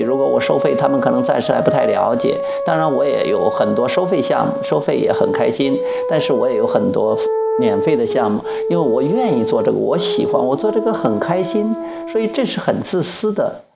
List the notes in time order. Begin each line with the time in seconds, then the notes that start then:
0.00 C#5
1.41 D#5
2.09 C#5
4.89 A4
5.61 B4
7.00 A4
8.03 G#4
8.41 A4
9.82 G#4
10.50 E4